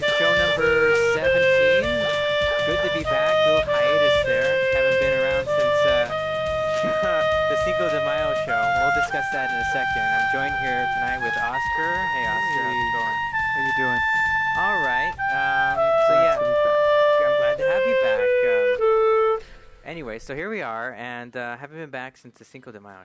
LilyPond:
\new Staff \with { instrumentName = "clarinet" } { \time 4/4 \tempo 4 = 99 d''4 ais'4 c''4 d''4~ | d''4 dis''4 d''4 c''4~ | c''4 d''4 dis''2~ | dis''2 f''4 g''4~ |
g''2~ g''8 gis''8 ais''4~ | ais''2 a''2~ | a''4 g''4 e''4 d''4~ | d''4 c''4 b'4 a'4 | }